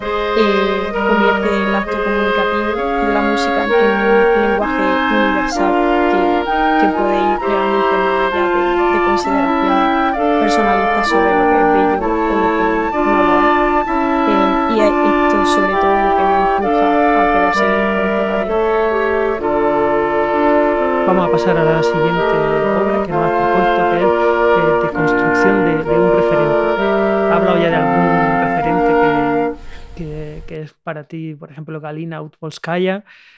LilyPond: <<
  \new Staff \with { instrumentName = "flute" } { \time 4/4 \tempo 4 = 65 dis''2. f''4 | g''4 gis''4 f''4 g''8 gis''8 | ais''4 a''4. g''8 f''4 | g''4 a''2.~ |
a''4 g''4 f''4 e''4~ | e''4 d''2. | dis''4 f''4 d''4 ais'4 | d''4 e''4 f''2 | }
  \new Staff \with { instrumentName = "oboe" } { \time 4/4 c''4 ais'8 cis''8 c''4 cis''4~ | cis''4 c''4 ais'2 | c''4. d''8 e''4 d''4~ | d''4 cis''4 d''4 e''4 |
d''4. cis''8 d''2 | cis''4 a'2 ais'4~ | ais'4 c''4 ais'4 f'4 | ais'2 a'4 ais'4 | }
  \new Staff \with { instrumentName = "clarinet" } { \time 4/4 gis'4 ais'4 gis'2 | ais'4 dis'4 f'4 dis'8 f'8 | g'4 f'4 cis'16 e'8. a'4 | e'16 d'8. e'4 f'4 e'4 |
f'4 g'4 a'4 ais'4 | a'8 g'8 f'2. | g'4 f'2 d'4 | f'4 g'4 c'4 d'4 | }
  \new Staff \with { instrumentName = "bassoon" } { \time 4/4 gis4 g4 gis4 cis'4 | ais4 c'4 d'4 dis'4 | e'4 f'4 cis'4 d'8 gis8 | ais4 a4 d'4 cis'4 |
d'4 e'4 d'4 g4 | a4 d4 d'8 c'8 ais4 | a8 g8 a4 ais4 ais,4 | ais8 a8 g4 f4 ais4 | }
>>